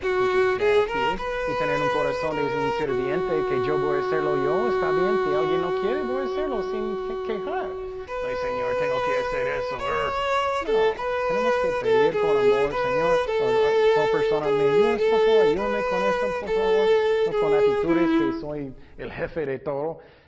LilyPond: \new Staff \with { instrumentName = "violin" } { \time 4/4 \tempo 4 = 104 fis'4 gis'8 ais'8 b'2 | ais'4 fis'2.~ | fis'1~ | fis'2 b'2~ |
b'4 cis''4. a'8 b'4~ | b'8 a'8 gis'4 b'4 a'4~ | a'4 gis'4 a'4 b'4~ | b'8 a'4. gis'4 e'4 | }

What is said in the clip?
muchas gracias. Y tener un corazón de un sirviente que yo voy a hacerlo yo, está bien. Si alguien no quiere, voy a hacerlo sin quejar. Ay, Señor, tengo que hacer eso. No, tenemos que pedir con amor, Señor, o cual persona me ayudas, por favor, ayúdame con eso, por favor, no con actitudes que soy el jefe de todo.